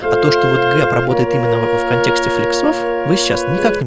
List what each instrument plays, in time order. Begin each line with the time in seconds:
0.00 tuba A3, horn F4, oboe C5, clarinet F5
1.08 tuba A#3, oboe A#4, clarinet C#5
3.28 oboe B4
3.56 tuba G#3